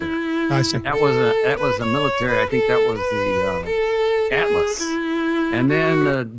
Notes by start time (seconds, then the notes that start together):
0.00 E4
0.92 A4
1.56 B4
1.81 C#5
2.27 B4
2.51 A4
2.95 B4
3.65 A4
4.30 G#4
4.79 E4
5.68 F#4